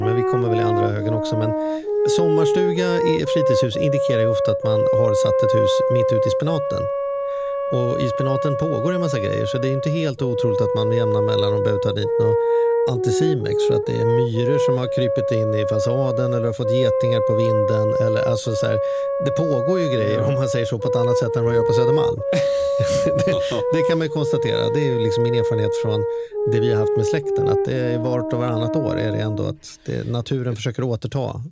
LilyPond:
\new Staff \with { instrumentName = "horn" } { \time 4/4 \tempo 4 = 65 fis'8 f'8 dis'4 gis'4 ais'8 c''8 | cis''4 c''2 cis''4~ | cis''2. b'4~ | b'4 ais'4 fis'8 gis'8 ais'8 b'8 |
cis''2 c''2 | cis''2~ cis''8 b'8 ais'4 | cis''4. b'8 ais'2~ | ais'8 gis'4 g'8 dis'2 | }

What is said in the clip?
men vi kommer väl i andra ögon också. Men sommarstuga i fritidshus indikerar ju ofta att man har satt ett hus mitt ute i spenaten. Och i spenaten pågår en massa grejer så det är inte helt otroligt att man med jämna mellanrum behöver ta dit något Anticimex för att det är myror som har krypit in i fasaden eller har fått getingar på vinden. Eller, alltså så här, det pågår ju grejer om man säger så på ett annat sätt än vad det gör på Södermalm. det, det kan man ju konstatera. Det är ju liksom min erfarenhet från det vi har haft med släkten. Att det är vart och varannat år är det ändå att det, naturen försöker återta